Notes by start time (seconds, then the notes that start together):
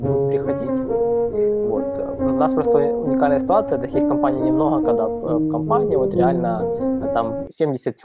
0.02 C#3
0.44 C#4
0.65 C4
0.89 A#3
1.31 G#3
1.74 C#4
2.18 C4
2.62 A#3
3.05 C4
3.47 C#4
3.93 D4
4.40 D#4
4.83 A#3
5.25 D#3
5.67 G#3
5.90 G3
6.14 F3
6.59 A#3
6.79 C4
7.01 C#4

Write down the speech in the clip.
будет приходить. Вот. У нас просто уникальная ситуация, таких компаний немного, когда в, в компании вот реально э, там 70